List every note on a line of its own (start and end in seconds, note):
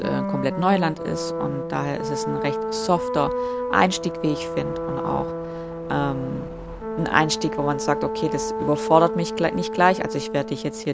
0.00 0.48 G3
0.48 0.94 F#3
0.94 1.90 E3
1.94 2.91 A3
2.91 3.86 B3
3.86 6.77 E3
6.78 10.85 A3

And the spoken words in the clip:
äh, komplett Neuland ist. Und daher ist es ein recht softer Einstieg, wie ich finde, und auch ähm, ein Einstieg, wo man sagt, okay, das überfordert mich nicht gleich, also ich werde dich jetzt hier